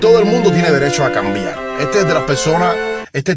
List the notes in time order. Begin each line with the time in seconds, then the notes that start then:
0.00 F3 F4 A4 F5
0.78 D4 B4
1.53 C4 G4 C5 E5
2.28 A3 A4 F#5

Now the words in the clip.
todo el mundo tiene derecho a cambiar. Este es de las personas, este